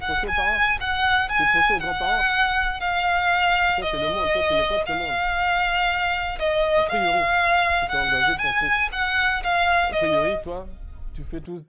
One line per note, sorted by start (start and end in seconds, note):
0.00 0.25 F#5
0.28 0.78 G#5
0.80 1.29 F#5
1.29 1.79 G#5
1.79 2.80 F#5
2.80 3.81 F5
3.81 4.83 D#5
4.86 6.38 F5
6.39 6.89 D#5
6.89 7.88 F5
7.88 8.38 F#5
8.38 8.89 G#5
8.92 9.43 F#5
9.43 9.92 F5
9.92 10.43 D#5